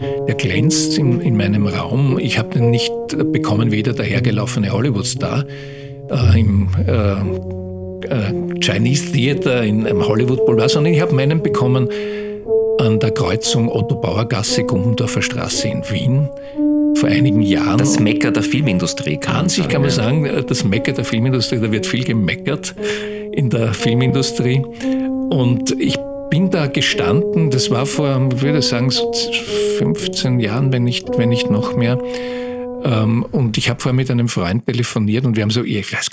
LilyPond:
\new Staff \with { instrumentName = "tuba" } { \time 4/4 \tempo 4 = 58 cis8 dis8 f8 cis8 fis8 ais8 dis8 cis8 | b,4 cis4 fis,4 fis4 | f4 fis8 gis8 a4 gis4 | a4 ais4 b4 cis'4 |
d'2 cis'4 b4 | cis'4 fis4 gis4 ais4 | c'4 cis'4 gis4 cis'8 b8 | ais8 gis8 fis4 b2 | }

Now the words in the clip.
der glänzt in, in meinem Raum. Ich habe den nicht bekommen, wie der dahergelaufene Hollywood-Star äh, im äh, äh, Chinese Theater in einem Hollywood Boulevard, sondern ich habe meinen bekommen an der Kreuzung Otto Bauer Gasse, Gummendorfer Straße in Wien vor einigen Jahren. Das Mecker der Filmindustrie kann An sich sagen, kann man ja. sagen, das Mecker der Filmindustrie, da wird viel gemeckert in der Filmindustrie. Und ich bin da gestanden, das war vor, ich würde sagen, so 15 Jahren, wenn nicht, wenn nicht noch mehr. Ähm, und ich habe vorher mit einem Freund telefoniert und wir haben so, ich weiß